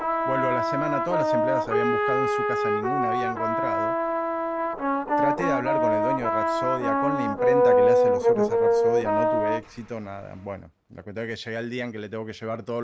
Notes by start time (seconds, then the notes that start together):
0.00 E4
1.10 D#4
1.70 G#4
2.83 F#4
3.36 E4
4.78 C#4
5.09 D4
5.40 C#4
5.64 D#4
6.23 E4
6.80 C#4
7.37 B3
8.20 A#3
8.34 G#3
8.47 A#3
9.05 D#4